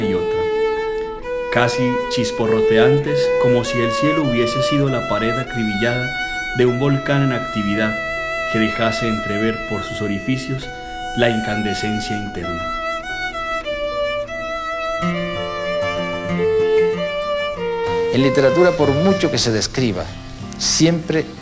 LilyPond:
\new Staff \with { instrumentName = "violin" } { \time 4/4 \tempo 4 = 99 a'2 b'2 | a'4 b'4 cis''4 d''4 | e''4 fis''2 e''4~ | e''1~ |
e''4. fis''2~ fis''8~ | fis''8 e''4 fis''8 e''8 d''4 e''8~ | e''4 d''2 a'4 | d''4 ais'4 c''4 d''4 | }